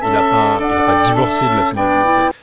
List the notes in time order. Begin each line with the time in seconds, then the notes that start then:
0.00 C#4 A4 E5 A5
0.57 D4 D5 F#5
0.87 G5
1.14 E5 A5
1.44 C#4
1.75 B3 D4 D5 G5
2.03 E4